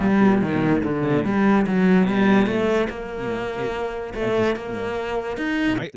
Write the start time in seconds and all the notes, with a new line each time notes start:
0.00 G3
0.41 D#3
0.83 D3
1.24 G3
1.66 F#3
2.08 G3
2.46 A3
2.89 A#3
4.14 A3
4.55 A#3
5.37 D#4